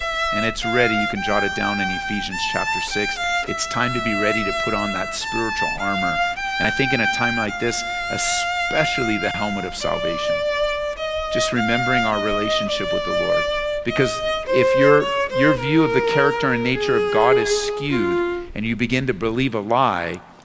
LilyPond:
\new Staff \with { instrumentName = "violin" } { \time 4/4 \tempo 4 = 104 e''4 f''4 g''2 | a''4 g''8 f''8 e''2~ | e''4 a''4 f''4 g''4~ | g''4 f''2.~ |
f''4 d''2 dis''4 | f''4 dis''4 d''2 | dis''4 c''4 cis''8 c''8 ais'4~ | ais'4 gis'2 f'4 | }